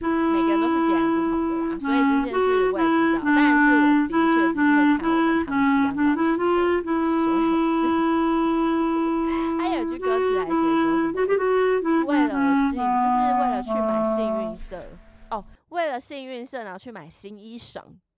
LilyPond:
\new Staff \with { instrumentName = "clarinet" } { \time 4/4 \tempo 4 = 132 e'1 | cis'4 fis'4 e'4 d'4~ | d'4 e'4 d'4 e'4 | cis'4 d'8 e'8 f'4 e'4~ |
e'1~ | e'2 fis'4 e'4~ | e'8 fis'16 g'16 fis'4 e'8 d'8 cis'4 | b2 a2 | }